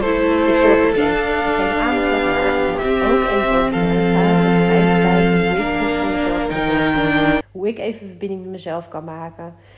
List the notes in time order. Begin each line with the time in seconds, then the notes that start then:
0.00 A3 E4 A4 C5
0.95 D4 F5
1.85 B3 G4
2.78 C4 E5
3.70 F3 A4 F5
5.57 A#3 D4 A#4
6.49 D#3 D#4 G5
6.95 D4